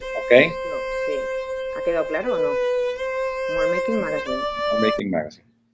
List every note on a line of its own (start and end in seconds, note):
0.00 2.23 C5
2.23 2.96 B4
2.96 4.26 C5
4.26 5.00 D5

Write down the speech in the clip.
¿Ok? Sí. ¿Ha quedado claro o no? Mall Making Magazine. Mall Making Magazine.